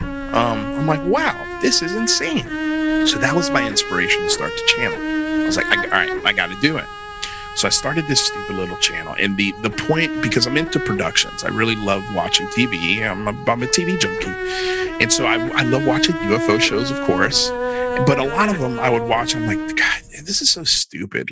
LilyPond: \new Staff \with { instrumentName = "cello" } { \time 4/4 \tempo 4 = 97 cis'2 f'2 | dis'4 cis'4 gis'4 ais'4 | dis'4 f'8 fis'8 gis'2~ | gis'2.~ gis'8. dis'16~ |
dis'8. e'8 fis'8 gis'2~ gis'16~ | gis'2 a'4 fis'4 | e'4 dis'4 e'4 cis'4 | b4. ais16 gis16 ais4 dis'4 | }